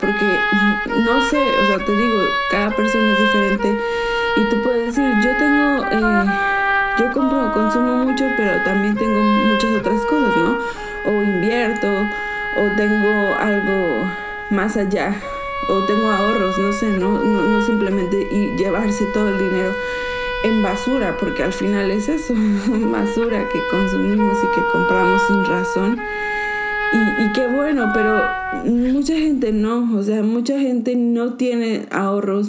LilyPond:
\new Staff \with { instrumentName = "oboe" } { \time 4/4 \tempo 4 = 67 gis'4 ais'8 c''8 cis''4 c''4 | ais'4. gis'4 g'16 f'16 g'4 | dis'4 gis'4 c''4 ais'4 | gis'1~ |
gis'4 cis''2 ais'4 | b'1~ | b'4. ais'8 b'4 ais'4~ | ais'4 gis'2 fis'4 | }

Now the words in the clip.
porque no sé, o sea, te digo, cada persona es diferente y tú puedes decir, yo tengo, eh, yo compro, consumo mucho, pero también tengo muchas otras cosas, ¿no? O invierto, o tengo algo más allá, o tengo ahorros, no sé, ¿no? No, no simplemente y llevarse todo el dinero en basura, porque al final es eso, basura que consumimos y que compramos sin razón. Y, y qué bueno, pero mucha gente no, o sea, mucha gente no tiene ahorros,